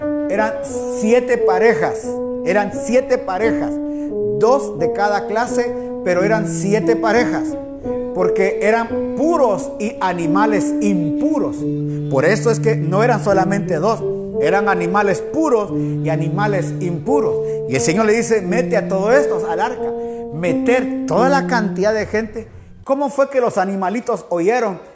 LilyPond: \new Staff \with { instrumentName = "tuba" } { \time 4/4 \tempo 4 = 88 d'8 cis'8 b4 a4 b4 | cis'4 d'4 gis4 ais4 | b4 e4 e'8 dis'8 cis'8 b8 | a4 b4 cis'4 d'4~ |
d'4 d2~ d8 e8 | fis8 g8 a2 d4~ | d4 a4 ais4 f4 | a4 ais4 c'4 f4 | }